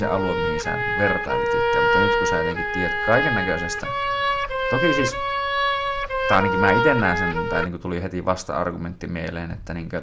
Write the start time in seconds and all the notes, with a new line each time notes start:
0.00 A#4
0.64 G#4
1.27 A#4
2.54 G#4
3.83 C#5
4.49 C5
5.11 C#5
6.09 C5
6.39 A#4
7.03 G#4
7.34 A#4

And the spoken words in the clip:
se alue, mihin sä vertailit itse, mutta nyt kun sä jotenkin tiedät kaiken näköisestä, toki siis, tai ainakin mä itse näen sen, tai niin tuli heti vasta-argumentti mieleen, että niin kuin,